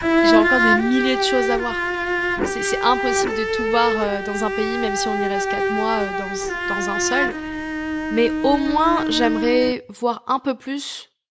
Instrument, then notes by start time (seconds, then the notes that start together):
cello
0.01 E4
0.42 F4
0.79 G4
1.58 F4
2.44 G4
3.27 A4
4.07 G4
6.48 F4
7.31 D#4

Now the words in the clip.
j'ai encore des milliers de choses à voir. Donc c'est impossible de tout voir euh, dans un pays, même si on y reste quatre mois euh, dans, dans un seul. Mais au moins, j'aimerais voir un peu plus